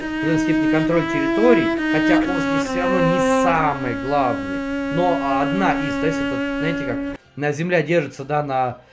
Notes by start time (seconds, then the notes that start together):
0.00 D#4
0.89 E4
1.77 D#4
2.24 C#4
2.65 C4
3.55 C#4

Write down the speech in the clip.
в определенной степени контроль территорий, хотя он здесь все равно не самый главный, но одна из, то есть это, знаете, как на земля держится, да, на